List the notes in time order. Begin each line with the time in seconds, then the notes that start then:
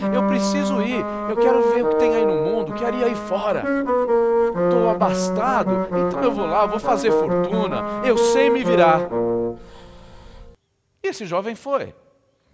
0.00 G3
0.89 G#3
1.34 A#3
1.81 D#3
2.68 G#3
3.62 C#4
3.85 B3
4.06 A#3
4.54 F3
4.99 F#3
5.44 G#3
5.64 F#3
5.90 F3
6.13 C#3
6.36 G#3
6.82 C#3
7.06 D#3
7.26 F3
7.50 F#3
7.68 G#3
8.13 A#3
8.63 F3
9.09 A#2